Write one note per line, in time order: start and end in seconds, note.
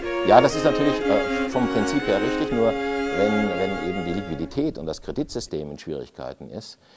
0.00 0.51 A#3
0.00 0.50 F4
0.00 0.52 A#4
0.00 0.49 C#5
0.49 1.01 C4
0.49 1.03 D#4
0.49 1.51 G#4
0.49 0.99 D#5
1.00 1.50 C#4
1.00 1.26 C#4
1.00 1.50 F5
1.26 1.51 C4
1.50 1.99 A#3
1.50 2.02 C#4
1.50 1.99 F#4
1.50 2.50 F#5
1.99 2.50 C4
1.99 2.47 D#4
1.99 4.46 G#4
2.47 4.45 C#4
2.47 4.49 C#4
2.47 4.48 F5